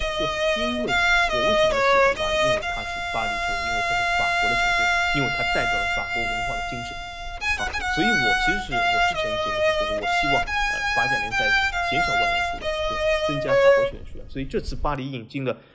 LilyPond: \new Staff \with { instrumentName = "violin" } { \time 4/4 \tempo 4 = 138 dis''2 f''4 dis''4 | cis''4 dis''4 f''2~ | f''1~ | f''1~ |
f''4 gis''8 fis''16 gis''16 fis''2 | f''4 dis''2 f''4 | gis''2 g''4 f''4~ | f''4 dis''2 cis''4 | }